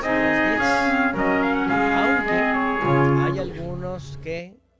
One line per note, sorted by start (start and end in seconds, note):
0.00 0.56 C4
0.00 0.59 D#4
0.00 1.13 G#4
0.00 0.58 D#5
0.57 1.13 C#4
0.57 0.86 C#4
0.57 1.15 F5
0.86 1.12 C4
1.12 1.69 F#3
1.12 2.24 C#4
1.12 1.67 A#4
1.12 1.42 D#5
1.42 1.54 F5
1.54 1.68 F#5
1.67 2.83 G#3
1.67 3.36 G#4
1.67 2.24 F5
2.25 2.80 C4
2.25 2.53 D#5
2.53 3.37 C#5
2.80 3.40 C#3
2.80 3.36 F4